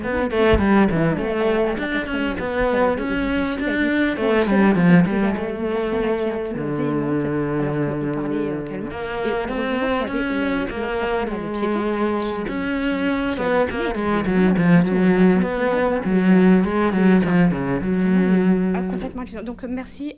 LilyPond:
\new Staff \with { instrumentName = "cello" } { \time 4/4 \tempo 4 = 101 b8 a8 g8 e8 a4 d'8 cis'8 | b4 cis'4 d'4 a8 g8 | f8 g8 a2 d4~ | d2. ais4 |
c'4 cis'4 ais4 gis4~ | gis4 cis'4. b8 ais8 gis8 | fis8 f8 fis4 b4 fis4 | gis8 fis8 f8 cis8 fis2 | }